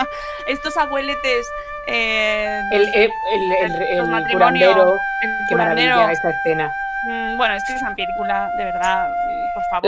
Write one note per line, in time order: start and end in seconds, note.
0.00 2.44 D5
2.44 3.05 G5
3.08 3.68 A5
3.68 7.96 G5
7.97 9.79 F5